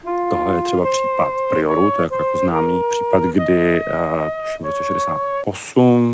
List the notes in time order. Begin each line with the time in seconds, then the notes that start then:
0.03 F4
0.81 C5
1.65 C#5
2.09 C5
2.50 A#4
3.36 D#5
4.61 C#5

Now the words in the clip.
toho je třeba případ Prioru, to je jako, jako známý případ, kdy uh, tuším v roce 68